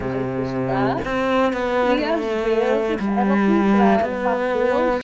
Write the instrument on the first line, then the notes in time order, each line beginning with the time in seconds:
cello
0.00 C3
1.05 C4
1.53 B3
1.98 A3
3.00 G3
4.01 B3